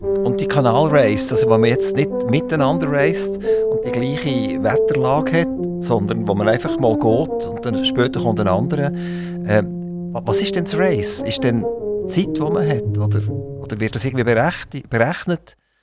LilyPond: \new Staff \with { instrumentName = "tuba" } { \time 4/4 \tempo 4 = 140 g2 c'4 a4 | g4 b4 c'4 g4 | a4 b4 c'4 a4 | c'4 f2 f'8 e'8 |
d'8 c'8 ais4 c'4 f4~ | f1 | g4 gis4 cis'8 c'8 ais8 gis8 | fis8 dis8 gis4 gis,4 cis4 | }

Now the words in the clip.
Und die Kanalrace, also wo man jetzt nicht miteinander raced und die gleiche Wetterlage hat, sondern wo man einfach mal geht und dann später kommt ein anderer. Äh, was ist denn das Race? Ist denn die Zeit, die man hat? Oder, oder wird das irgendwie berechnet,